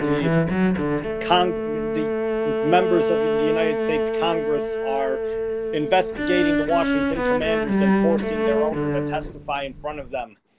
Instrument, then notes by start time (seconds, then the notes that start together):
cello
0.00 D3
0.22 E3
0.49 F#3
0.77 D3
1.02 A3
6.16 D4
6.69 C#4
7.15 B3
7.43 A3
7.67 G3
8.21 A3
8.71 D3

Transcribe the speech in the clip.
The Cong the members of the United States Congress are investigating the Washington Commanders and forcing their owner to testify in front of them.